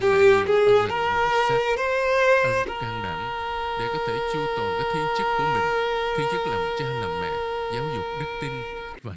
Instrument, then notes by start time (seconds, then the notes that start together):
violin
0.00 G4
0.46 G#4
0.89 A#4
1.76 C5
2.67 A#4